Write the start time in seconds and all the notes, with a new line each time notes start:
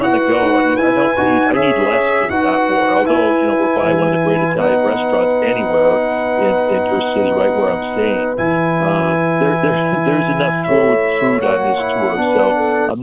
0.00 E4 F#4 B4 F#5
0.41 D#4
0.76 E4 G#5
1.16 D#4 F#4
1.52 C#4 G#4 C#5 E5
2.29 D#4 F#4 B4 F#5
3.04 E4 G#5
3.81 E3
4.57 B3 D#4 F#5
8.37 E3 E4 G#5
10.63 A3 C#5 E5
11.41 A#3 F#4 F#5
11.78 E4
12.16 B3 D4 B4
12.56 A4